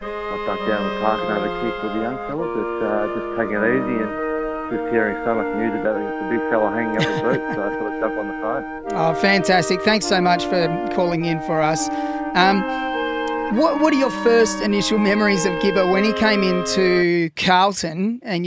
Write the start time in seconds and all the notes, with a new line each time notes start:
0.00 G#3 G#4 C5 D#5
0.58 G3
1.17 F3 F5
1.76 G#3
2.35 A#3 F4 A#4 D5
2.94 G#3
3.52 G3 D#4 D#5
4.14 D#3
4.69 A#3 F5
5.31 D4
5.88 D#3 D#4 G5
8.83 D#4 G4 F5
9.40 D#5
9.99 D4 F4 F5
11.18 D#4 G5
11.75 D4
12.34 C4 C5 G#5
12.66 G5
12.91 A#3 G#5
13.51 G#3 C#5 A#5
14.11 G3
14.69 G#3 C5 G#5
15.31 A#3
15.87 C4 G#4 D#5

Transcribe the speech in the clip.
might duck down the park and have a kick with the young fella, but uh, just taking it easy and just hearing so much news about the big fella hanging up the boots, so I thought I'd jump on the phone. Oh, fantastic! Thanks so much for calling in for us. Um, what What are your first initial memories of Gibba when he came into Carlton and